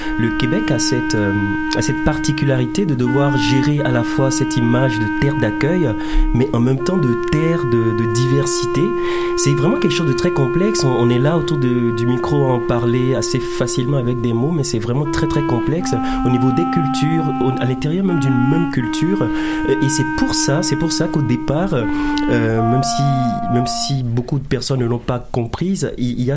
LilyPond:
\new Staff \with { instrumentName = "clarinet" } { \time 4/4 \tempo 4 = 80 dis'1 | d'4 dis'2.~ | dis'4 f'2.~ | f'1~ |
f'1 | e'4 c'2. | cis'4 dis'2.~ | dis'4 d'4 ais2 | }